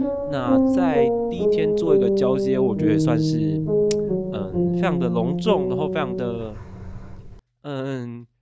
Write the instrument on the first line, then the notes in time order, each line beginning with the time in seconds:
tuba
0.00 C#4
0.47 C4
0.92 A#3
1.39 G#3
1.85 G3
2.76 D#3
3.66 G#3
4.07 F#3
4.53 F3
5.44 F#3